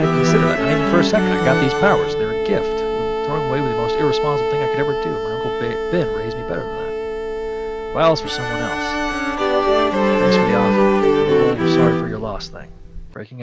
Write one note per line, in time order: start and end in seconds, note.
0.00 0.54 E3
0.00 0.56 B3
0.00 0.55 G4
0.00 1.11 E5
0.54 0.82 A3
0.54 1.11 C#4
0.54 9.37 A4
0.82 1.10 G3
1.11 1.38 F#3
1.11 2.22 D4
1.11 2.21 F#5
1.38 1.66 E3
1.67 2.21 D3
2.21 8.26 A3
2.21 8.24 C#4
2.21 8.26 E5
8.24 11.26 D4
8.24 9.09 D4
8.24 9.36 F#5
9.11 9.37 C#4
9.37 9.65 B3
9.37 9.93 G4
9.37 9.92 D5
9.65 9.91 A3
9.91 10.18 G3
9.91 10.74 A4
9.91 10.47 C5
10.18 10.46 F#3
10.47 11.02 G3
10.47 11.00 B4
10.74 11.28 G4
11.00 11.57 D3
11.00 11.55 A4
11.26 11.54 C4
11.26 11.56 F#4
11.56 12.14 E3
11.56 12.14 B3
11.56 12.11 E4
11.56 12.13 G4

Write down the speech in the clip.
I'd consider that. Not even for a second. I got these powers. They're a gift. Throwing away the most irresponsible thing I could ever do. My uncle Ben raised me better than that. Vials for someone else. Thanks for the offer and for the whole sorry for your loss thing. Breaking